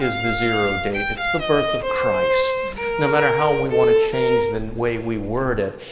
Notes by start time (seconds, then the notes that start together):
0.00 F5
0.93 G5
1.17 F5
1.39 D#5
1.82 C5
2.76 A#4
3.70 A4
4.11 A#4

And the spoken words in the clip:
is the zero date? It's the birth of Christ. No matter how we want to change the way we word it,